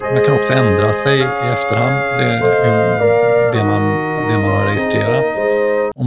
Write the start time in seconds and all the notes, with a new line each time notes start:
0.00 G#3 G#4 C5 D#5
1.17 C#4 C#5 F5
2.38 A3 C5 D#5
2.99 A#3 A#4 D5
3.53 D#3 F#4 A#4 D#5
4.17 D#4
4.44 C#4 F4
4.73 C4 D#4 G#4
5.04 A#3 A#4
5.35 G#3 C5